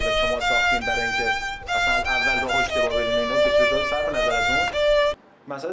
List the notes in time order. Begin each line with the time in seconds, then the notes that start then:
0.00 D#5
0.40 F5
0.80 G5
1.67 F5
2.04 G5
2.48 F5
2.69 D#5
2.90 D5
4.13 D#5
4.30 F5
4.72 D5